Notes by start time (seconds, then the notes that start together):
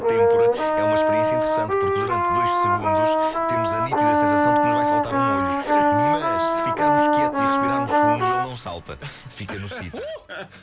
0.00 A#3
0.57 D#4
1.68 G4
2.09 F4
2.83 D#4
3.33 E4
3.94 D4
5.08 C#4
5.66 D4
6.20 E4
6.78 D4
7.32 C#4
7.90 D4
8.19 F#4